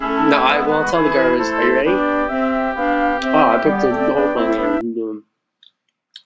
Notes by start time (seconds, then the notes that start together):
0.00 A3 C#4 E4 A4
0.46 G#3 B3 B4
0.70 F#4
0.92 E3 E4 G#4
1.37 A3 A4 C5
1.82 B3 D4 G4 D5
2.28 C4 E5
2.74 B3 D4 F5
3.18 C4 E5
3.64 G3 B3 D5
3.89 A3 C4
4.12 B3 D4
4.34 C4 E4 E5
4.55 B3 D4